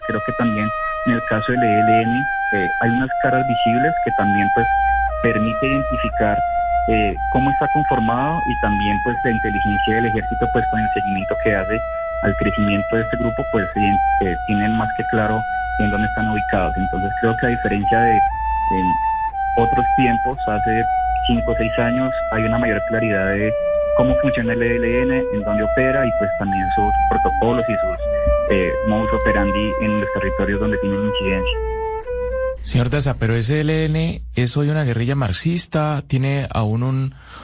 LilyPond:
\new Staff \with { instrumentName = "flute" } { \time 4/4 \tempo 4 = 59 dis''4. f''8 g''4 f''4 | g''4 dis''4 f''4 g''4 | gis''4 g''4 fis''4 e''4~ | e''4. g''8 fis''2~ |
fis''4. g''8 a''4 g''4 | fis''4 e''2 d''4 | b'4 e''4 g''4 e''8 d''8 | c''2 b'4 a'8 b'16 c''16 | }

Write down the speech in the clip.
Creo que también en el caso del ELN eh, hay unas caras visibles que también pues permite identificar eh, cómo está conformado y también pues la inteligencia del ejército pues con el seguimiento que hace al crecimiento de este grupo pues eh, tienen más que claro en dónde están ubicados. Entonces creo que a diferencia de en otros tiempos, hace cinco o seis años, hay una mayor claridad de cómo funciona el ELN, en dónde opera y pues también sus protocolos y sus eh, modus operandi en los territorios donde tienen incidencia. Señor Daza, pero ese ELN es hoy una guerrilla marxista, tiene aún un,